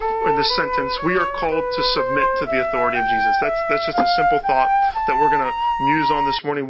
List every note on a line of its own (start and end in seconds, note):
0.00 0.48 A4
0.48 0.97 B4
0.97 1.46 C#5
1.50 1.95 B4
1.95 2.45 C5
2.45 2.94 E5
2.94 3.42 G5
3.42 3.92 E5
3.92 4.41 F5
4.42 4.92 G5
4.94 5.42 A5
5.42 6.39 A#5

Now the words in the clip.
in this sentence. We are called to submit to the authority of Jesus. That's, that's just a simple thought that we're going to muse on this morning.